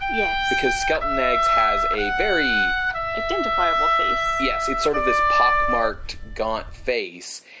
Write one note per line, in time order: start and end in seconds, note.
0.00 0.98 G5
1.00 1.97 E5
1.97 2.93 F#5
2.93 4.90 E5
4.93 5.91 D5